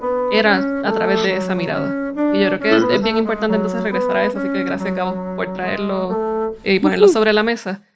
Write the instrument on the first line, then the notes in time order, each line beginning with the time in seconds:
bassoon
0.00 B3
0.43 C#4
0.85 A3
1.27 F#3
1.70 C#4
2.15 D4
2.59 C#4
2.79 B3
3.01 A3
3.24 G#3
3.47 F#3
3.90 B3
4.33 C#4
4.78 F#3
5.61 G#3
6.08 A3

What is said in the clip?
era a través de esa mirada. Y yo creo que es bien importante entonces regresar a eso, así que gracias Gabo por traerlo y ponerlo sobre la mesa.